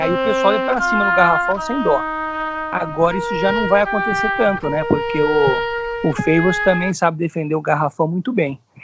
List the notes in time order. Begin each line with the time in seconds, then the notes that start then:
0.00 C4
0.77 F4
1.55 D#4
3.09 A#4
3.84 G4
4.62 A#4
6.15 G#4